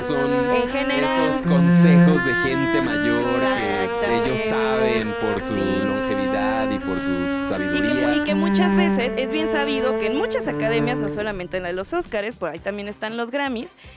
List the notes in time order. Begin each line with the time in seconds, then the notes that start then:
0.00 B3
0.69 C4
1.43 F3
2.14 F4
2.50 E4
2.86 D4
3.22 C4
3.59 A#3
4.30 A3
5.02 A#3
5.40 C4
6.81 C#4
7.56 D4
8.27 G3
9.02 A3
10.45 D3